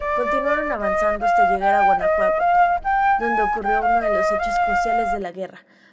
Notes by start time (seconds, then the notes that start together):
0.00 D5
0.79 D#5
1.19 F5
1.59 G5
2.00 D#5
2.39 F5
2.84 G5
3.19 G#5
3.63 G5
3.81 F5
4.01 D#5
4.39 F5